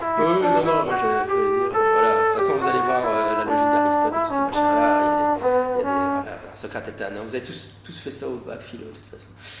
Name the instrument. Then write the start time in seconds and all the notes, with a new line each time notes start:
trombone
0.00 E4
0.41 D4
0.63 E4
0.90 F#4
1.28 G4
1.73 A4
2.37 G4
2.60 F#4
3.03 E4
3.48 D4
4.11 E4
4.29 C#4
4.53 D4
5.42 B3
5.82 C#4